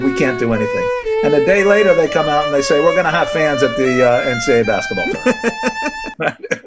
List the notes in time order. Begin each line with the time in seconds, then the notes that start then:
0.00 F#4
0.53 B4
1.03 A4
1.54 C#5
2.06 D5
2.54 C#5
3.09 D5
3.84 E5
4.10 F5
4.63 G5
5.14 A5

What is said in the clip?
We can't do anything. And a day later, they come out and they say we're going to have fans at the uh, NCAA basketball tournament.